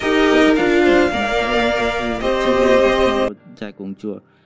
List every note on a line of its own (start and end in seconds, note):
0.00 0.56 D#4
0.00 0.56 G4
0.00 0.82 A#4
0.00 0.54 D#5
0.55 1.10 D4
0.55 1.12 F4
0.55 2.19 F5
0.83 1.10 C5
1.10 2.20 A#3
1.10 2.20 A#4
1.10 2.22 D5
2.19 3.28 C4
2.19 3.28 G4
2.19 3.28 C5
2.19 3.28 D#5